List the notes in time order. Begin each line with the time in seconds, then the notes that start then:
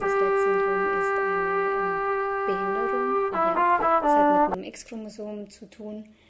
0.01 G4
3.33 E4
3.56 F4
3.81 E4
4.02 D4